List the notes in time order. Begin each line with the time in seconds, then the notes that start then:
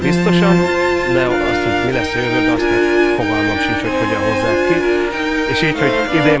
0.00 F3 F4 C5 A5
0.64 F4
1.26 D4 A#4 F5
1.90 D#4 G5
2.57 D4 F4 G#5
3.17 D#4 G5
3.54 D4
3.83 C4 C5 G#5
4.45 D4 F4
4.80 A#4
5.11 D#4 G5
5.73 A3 C5 F5
6.06 B3 D4 D5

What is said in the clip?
biztosan, de azt, hogy mi lesz a jövőben, azt meg fogalmam sincs, hogy hogyan hozzák ki és így, hogy idén